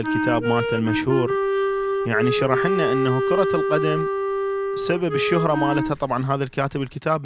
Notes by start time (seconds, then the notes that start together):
0.00 D#4
0.40 A#4
0.82 D#4
1.06 F4
1.25 G4
2.10 G#4
2.49 G4
5.07 G#4
5.48 D#4